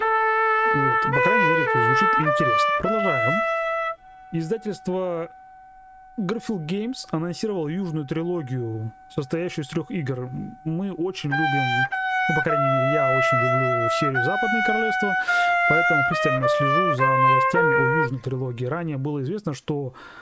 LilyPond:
\new Staff \with { instrumentName = "trumpet" } { \time 4/4 \tempo 4 = 106 a'2 b'4 a'4 | d''4 e''2 fis''4~ | fis''1~ | fis''1~ |
fis''1 | g''4 fis''4 e''2~ | e''4 fis''2 f''4~ | f''8 dis''8 d''4 c''4 ais'4 | }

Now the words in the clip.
Вот. По крайней мере, то есть звучит интересно. Продолжаем. Издательство Garfield Games анонсировал южную трилогию, состоящую из трех игр. Мы очень любим, ну, по крайней мере, я очень люблю серию Западное Королевство, поэтому пристально слежу за новостями о южной трилогии. Ранее было известно, что